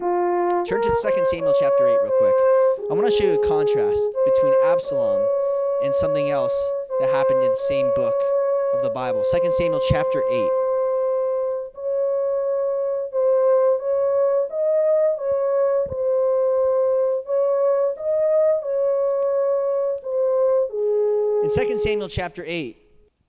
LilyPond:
\new Staff \with { instrumentName = "horn" } { \time 4/4 \tempo 4 = 87 f'4 ais'8 c''8 cis''4 c''4 | gis'2 c''4 cis''4~ | cis''2 c''4 cis''4~ | cis''4 c''2.~ |
c''4 cis''2 c''4 | cis''4 dis''4 cis''4 c''4~ | c''4 cis''4 dis''4 cis''4~ | cis''4 c''4 gis'2 | }